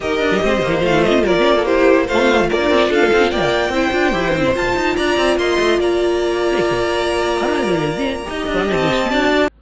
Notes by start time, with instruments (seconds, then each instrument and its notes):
0.00 cello D#4, viola G4, violin A#4 D#5
0.20 cello D4
0.41 cello C4, violin C5
0.62 cello A#3
0.81 cello A3, viola F4, violin F5
1.03 violin D#5
1.23 cello A#3, violin A#4 D5
1.55 violin A4
1.65 viola E4, violin G4 C5
2.06 cello A3, viola F4, violin C5 F5
2.47 cello A#3, violin A#4 D5
2.69 cello C4
2.89 cello D4, violin A4 F5
3.12 cello C4
3.30 cello A#3, violin D5 G5
3.69 cello C4, viola E4, violin C5
3.91 cello D4, viola F4
4.11 cello E4, viola G4
4.35 cello C4, viola E4
4.53 viola F4, cello F4, violin A5
4.76 cello D#4
4.95 cello D4, violin D5 A#5
5.17 cello C4
5.36 cello A#3, violin D#5 C6
5.59 cello A3
5.78 cello A#3, violin D5 A#5
8.23 cello D#4, viola G4, violin D#5
8.46 cello D4
8.70 cello C4, violin A5
9.09 cello D4, viola F#4, violin D5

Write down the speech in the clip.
Bir gün belirleyelim dedi. Onlar bu ölçüş, ölçüşle sen görelim bakalım. Peki. Karar verildi. Kur'an'da geçiyor.